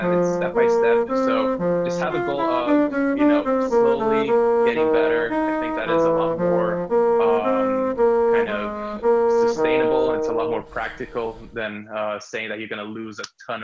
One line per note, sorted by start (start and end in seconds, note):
0.00 0.53 F3
0.53 1.06 A#3
1.07 1.58 C4
1.58 2.08 F3
2.08 2.35 F4
2.37 2.63 E4
2.65 2.90 D4
2.90 3.16 C#4
3.16 3.43 D4
3.43 3.69 C4
3.69 3.96 A#3
3.98 4.25 A3
4.26 4.73 A#3
4.73 5.26 D#3
5.29 5.82 D#4
5.85 6.37 E3
6.37 6.88 F3
6.88 7.41 A#3
7.42 7.95 C4
7.96 8.46 A#3
8.46 8.99 G#3
9.02 9.55 A#3
9.55 10.61 D#3